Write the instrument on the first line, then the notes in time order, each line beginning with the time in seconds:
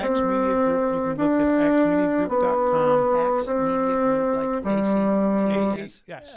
bassoon
0.00 C4
1.16 D4
2.28 B3
3.46 C4
4.64 G3